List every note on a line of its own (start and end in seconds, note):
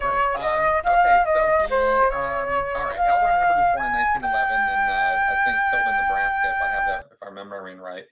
0.00 0.39 C#5
0.41 0.83 D#5
0.83 1.25 F5
1.25 1.67 D#5
1.70 2.10 C5
2.10 2.94 C#5
2.96 3.76 F5
3.76 4.18 G#5
4.21 7.02 G5